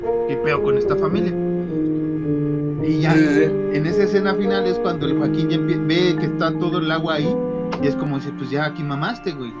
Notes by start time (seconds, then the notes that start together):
0.03 A#3
0.55 G#3
0.84 G3
1.12 F3
1.67 D#3
2.21 D3
2.78 D#3
3.05 F3
3.31 G3
3.88 G#3
4.44 A#3
5.01 D#3
7.21 B3
7.78 C4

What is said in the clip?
¿qué pedo con esta familia? Y ya, Sí, sí, sí. en esa escena final es cuando el Joaquín ya ve que está todo el agua ahí y es como dice, pues ya aquí mamaste, güey.